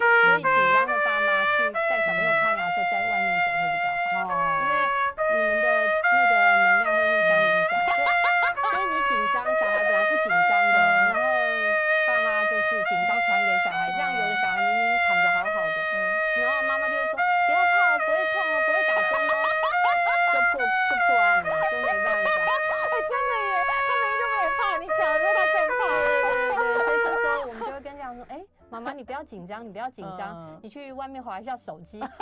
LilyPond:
\new Staff \with { instrumentName = "trumpet" } { \time 4/4 \tempo 4 = 70 ais'8 c''8 d''4 e''4 f''4~ | f''4 cis''4 dis''4 f''4 | dis''4 f''4 cis''4 dis''4 | f''4 dis''2 f''4 |
fis''4 f''4 dis''2 | f''4 dis''2 f''4 | fis''8 f''8 dis''2 cis''4~ | cis''4 dis''4 b'4 ais'4 | }